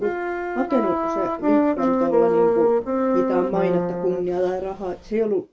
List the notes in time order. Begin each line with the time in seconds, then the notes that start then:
0.00 F4
0.68 E4
1.41 D4
1.76 C4
2.10 A#3
2.85 C4
3.52 F3